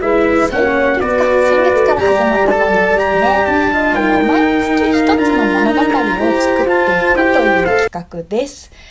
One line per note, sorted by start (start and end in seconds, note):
0.00 0.49 G#3
0.00 0.50 E4
0.00 0.50 B4
0.00 0.50 E5
0.50 1.01 A#3
0.50 1.00 C#4
0.50 0.99 C#5
0.50 1.00 F#5
1.00 1.72 B3
1.00 1.97 F#4
1.00 1.98 B4
1.00 1.98 D5
1.72 1.97 A3
1.97 2.71 G3
1.97 2.46 G4
1.97 3.72 D5
1.97 2.48 A#5
2.50 2.97 A4
2.50 2.99 A5
2.71 2.94 F#3
2.94 3.43 G3
2.94 3.71 G4
2.94 3.46 A#5
3.46 3.94 D4
3.46 3.95 A5
3.72 4.21 F4
3.72 3.95 D#5
3.94 5.17 D#4
3.94 6.16 A#4
3.94 4.93 G5
4.21 5.18 D#4
4.93 5.17 F5
5.17 6.15 D4
5.17 5.66 F4
5.17 6.65 A#5
5.66 5.91 D#4
5.93 6.17 F4
6.18 6.64 E4
6.18 6.67 G4
6.18 7.88 C5
6.64 7.13 F4
6.64 7.15 F4
6.64 7.16 A5
7.15 7.64 E4
7.15 7.64 G4
7.15 7.65 G5
7.65 7.88 A3
7.65 7.88 A4
7.65 7.88 F5